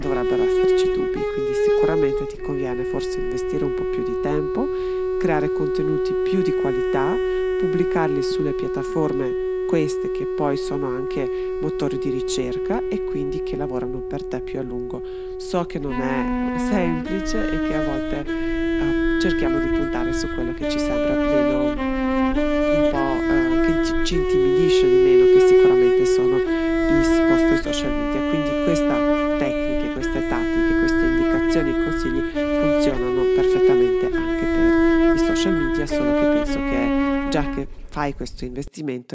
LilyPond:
\new Staff \with { instrumentName = "viola" } { \time 4/4 \tempo 4 = 51 fis'4 gis'4 fis'2~ | fis'1~ | fis'1~ | fis'4. b4 dis'4 e'8~ |
e'4. d'4 c'8 d'8 e'8~ | e'8 fis'2 e'4 d'8~ | d'4. e'2 d'8 | fis'4 e'4. d'8 cis'4 | }